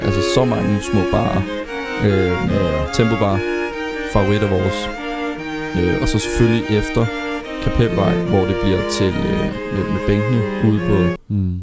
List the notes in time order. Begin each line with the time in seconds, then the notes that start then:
0.00 C#4 F4 G#4 C#5
0.40 C4 D#4 G#5
0.82 C#4 F4 C#5
1.22 F#3 D#4
1.44 G#3 C5
1.64 A#3 C#4 A#4 F#5
1.83 C4 D#4
2.06 C#4 F4 G#4 F5
2.26 F#4 A#4
2.46 C4 G#4 C5 D#5
2.85 C#4 C#5 F5
3.29 D4 F4 A#4 G#5
3.71 D#4 G5
3.94 D4
4.12 C4 C5
4.36 A#3
4.55 G#3 F5
4.94 A#3 D4 A#4
5.37 D#3 D#4 G5
5.78 D#4
6.19 D4 F4 G#5
6.60 D#4 G5
7.00 A#3 D4 F5
7.43 C4 D#4 D#5
7.86 F3 F4 A4
8.26 A#3 A#4 D5
8.70 G#3
9.10 G3 D#4 D#5
9.50 G#3 G#4 C5
10.33 G3
10.76 F3 F4 C#5